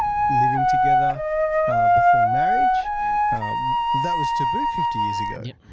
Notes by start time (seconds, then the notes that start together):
0.00 G#5
0.56 F#5
1.15 D#5
1.71 F5
2.25 F#5
2.82 G#5
3.40 A#5